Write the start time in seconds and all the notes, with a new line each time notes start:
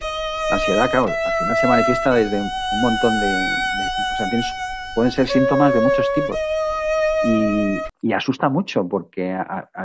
0.01 D#5
1.07 E5
2.10 F#5
5.28 C#5
6.32 D#5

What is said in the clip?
la ansiedad, claro, al final se manifiesta desde un montón de, o sea, pueden ser síntomas de muchos tipos. Y, asusta mucho porque